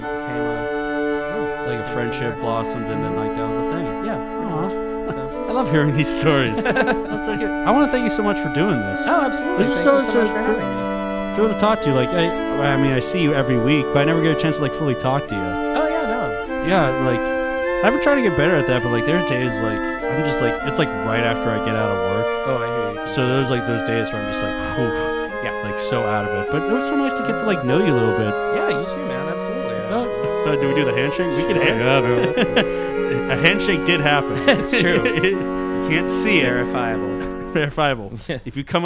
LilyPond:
<<
  \new Staff \with { instrumentName = "clarinet" } { \time 4/4 \tempo 4 = 51 fis''2 e''2~ | e''2 fis''2~ | fis''4 e''2 d''4~ | d''4 f''4 g''4 a''4~ |
a''4 g''8 f''2 g''8~ | g''8 gis''4. fis''8 f''4 fis''8 | f''8 dis''4. cis''4 b'4 | ais'4 gis'8 ais'8 fis'2 | }
  \new Staff \with { instrumentName = "violin" } { \time 4/4 a'1~ | a'1 | b'2 a'8 e'8 fis'4~ | fis'4 a'4 c''2 |
d''8 e''4. d''4. dis''8~ | dis''4. c''4 cis''4.~ | cis''4. b'4 ais'4 gis'8~ | gis'8 fis'4 f'8 cis'2 | }
  \new Staff \with { instrumentName = "viola" } { \time 4/4 d'2 cis'2~ | cis'8 d'8 e'8 cis'8 d'2~ | d'2 cis'4 a4~ | a4 d'4 e'4 f'4~ |
f'8 e'8 d'8 c'4 ais'4.~ | ais'8 dis'4 gis'2 fis'8 | gis'8 ais'4 gis'4 f'8 fis'8 cis'8~ | cis'2 ais2 | }
  \new Staff \with { instrumentName = "bassoon" } { \time 4/4 d2 a2~ | a8 b8 cis'8 a8 d'4. cis'8 | b8 a8 g4 a4 d4~ | d4 d'4 c'4 f'8 e'8 |
d'8 c'8 ais8 a4 ais4 dis'8 | cis'8 c'8 ais8 gis4 cis'8 c'8 ais8 | gis8 fis4 gis8 f8 cis8 dis8 f8 | fis4 cis4 fis2 | }
>>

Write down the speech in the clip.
of became a yeah Like a from- from friendship there. blossomed, and then Mhm. like that was the thing. Yeah, pretty Aw. much. So, yeah. I love hearing these stories. That's okay. I want to thank you so much for doing this. Oh, absolutely. This is Thank you so- so, much so- for for- having me. Thrilled to talk to you. Like I, I mean, I see you every week, but I never get a chance to like fully talk to you. Oh yeah, no. Yeah, like I've been trying to get better at that, but like there's days like I'm just like it's like right after I get out of work. Oh, I hear you. So there's like those days where I'm just like, whew, Yeah. like so out of it. But it was so nice to get to like know you a little bit. Yeah, you too, man. Absolutely. I- Uh, uh, do we do the handshake? We can. Sure, hand- yeah, no, that's a handshake did happen. It's true. you can't see it. verifiable. Verifiable. if you come